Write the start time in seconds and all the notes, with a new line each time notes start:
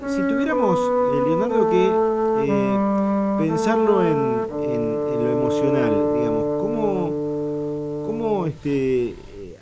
0.00 C#4
0.48 B3
1.48 A3
2.46 G3
3.47 A3
4.49 D3